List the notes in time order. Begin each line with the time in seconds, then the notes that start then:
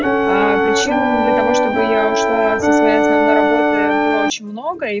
0.00 C#4 A4 F#5
0.85 B3 D4 B4 G5
1.73 C#4 E4 A4
2.59 D4 F#5
3.89 G5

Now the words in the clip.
А, причин для того, чтобы я ушла со своей основной работы, было очень много, и